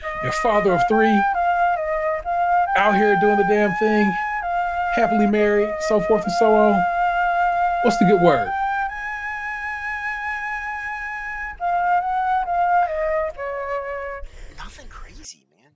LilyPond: \new Staff \with { instrumentName = "flute" } { \time 4/4 \tempo 4 = 135 dis''4. f''8 g''4 f''4 | dis''4 f''4 g''2 | gis''2 f''2 | dis''2 f''2~ |
f''2. g''4 | gis''1~ | gis''2 f''4 fis''4 | f''4 dis''4 cis''2 | }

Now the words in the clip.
You're father of three, out here doing the damn thing, happily married, so forth and so on. What's the good word? Uh, nothing crazy, man.